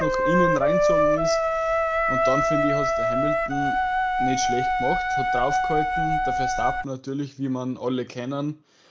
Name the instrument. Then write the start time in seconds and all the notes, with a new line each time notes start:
flute
0.00 C5
0.59 D5
1.17 E5
3.48 F#5